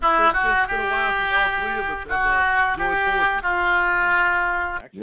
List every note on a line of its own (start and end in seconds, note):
0.02 0.33 E4
0.33 0.67 F#4
0.67 2.05 G4
2.09 2.77 F#4
2.77 3.42 G4
3.42 4.80 F4